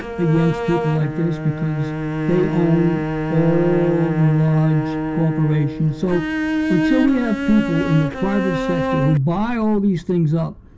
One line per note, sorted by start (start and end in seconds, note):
0.00 1.00 A#3
1.00 6.08 D#3
6.09 7.09 D#4
7.09 8.10 C#4
8.13 9.15 C4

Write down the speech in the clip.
against people like this because they own all the large corporations. So until we have people in the private sector who buy all these things up